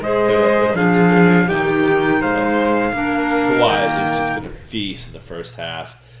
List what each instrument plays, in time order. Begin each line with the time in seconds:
0.00 cello G#3, clarinet G#4, violin C5, trumpet D#5
0.74 cello F3, clarinet D4, violin G#4, trumpet F5
1.46 cello D#3, clarinet D#4, violin G4, trumpet G5
2.19 cello G#3, violin C5, trumpet F5
2.92 cello A#3, clarinet D4, violin A#4
3.68 cello D#3, clarinet A#3, trumpet G5